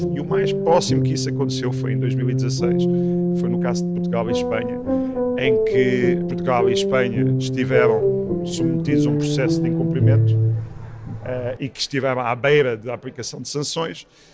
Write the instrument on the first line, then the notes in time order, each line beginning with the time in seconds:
tuba
0.00 F3
0.29 G3
0.88 C3
2.58 F3
4.27 B3
4.86 C4
5.14 B3
5.43 A3
5.70 G3
6.01 F3
6.57 G3
7.14 C3
7.71 A3
7.99 G3
8.29 F3
8.56 E3
8.87 D3
9.41 E3
9.99 A2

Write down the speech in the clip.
E o mais próximo que isso aconteceu foi em 2016, foi no caso de Portugal e Espanha, uhum. em que Portugal e Espanha estiveram submetidos a um processo de incumprimento uh, e que estiveram à beira da aplicação de sanções,